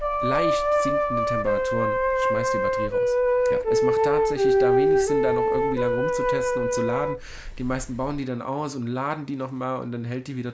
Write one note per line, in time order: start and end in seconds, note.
0.00 1.45 D5
1.45 2.90 C5
2.90 3.62 B4
3.64 4.35 A4
4.35 5.06 G4
5.06 5.75 A4
5.75 7.20 B4